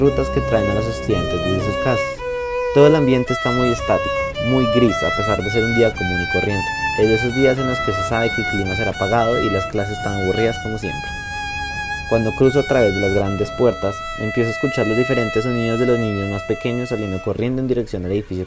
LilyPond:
\new Staff \with { instrumentName = "violin" } { \time 4/4 \tempo 4 = 111 cis''2 dis''4 cis''4 | b'2 e''4 cis''4 | d''4 e''4 fis''4 g''4 | a''4 g''8 fis''8 e''4 fis''4 |
g''8 fis''8 e''4 fis''2 | gis''2. fis''4~ | fis''8 e''2.~ e''8~ | e''1 | }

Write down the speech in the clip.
rutas que traen a los estudiantes desde sus casas. Todo el ambiente está muy estático, muy gris, a pesar de ser un día común y corriente. Es de esos días en los que se sabe que el clima será apagado y las clases están aburridas como siempre. Cuando cruzo a través de las grandes puertas, empiezo a escuchar los diferentes sonidos de los niños más pequeños saliendo corriendo en dirección al edificio